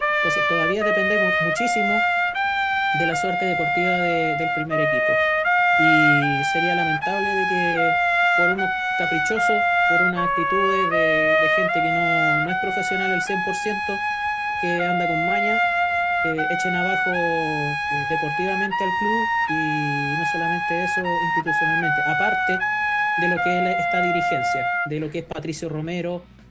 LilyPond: \new Staff \with { instrumentName = "trumpet" } { \time 4/4 \tempo 4 = 77 d''4 dis''4 f''4 g''4 | f''2 dis''4 f''4 | g''4 gis''4 f''4 fis''4 | f''4 cis''4 dis''4 f''4 |
fis''4 gis''2 f''4~ | f''4 fis''4 gis''2 | ais''4 gis''2 ais''8 gis''8 | fis''4 gis''4 f''2 | }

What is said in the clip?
Entonces todavía dependemos muchísimo de la suerte deportiva del primer equipo. Y sería lamentable de que por unos caprichosos, por unas actitudes de, gente que no, no, es profesional el 100%, que anda con maña, eh, echen abajo eh, deportivamente al club y no solamente eso institucionalmente. Aparte, de lo que es esta dirigencia, de lo que es Patricio Romero,